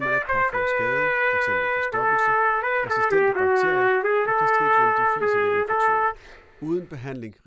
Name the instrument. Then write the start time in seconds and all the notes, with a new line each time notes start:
trumpet
0.00 D5
0.28 C5
0.52 B4
1.92 A4
2.62 B4
2.89 A4
3.11 G4
3.35 F#4
4.03 G#4
4.26 A4
5.20 G#4
5.68 A4